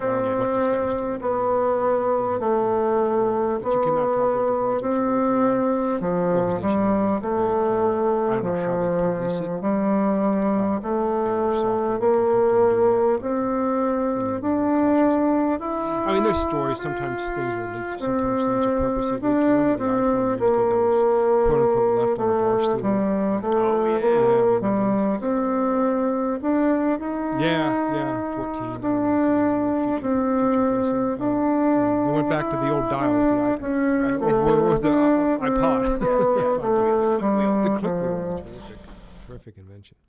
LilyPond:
\new Staff \with { instrumentName = "bassoon" } { \time 4/4 \tempo 4 = 50 c'4 b4 a4 b4 | c'4 f8 g8 a4 f4 | g4 a4 ais4 c'4 | d'4 e'4 f'4 c'4 |
d'8 c'8 ais4. a8 g8 a8 | ais8 g8 c'4 d'8 dis'4. | d'4 c'4 d'4 e'8 d'8 | cis'8 a8 d'8 c'8 b8 a8 g8 f8 | }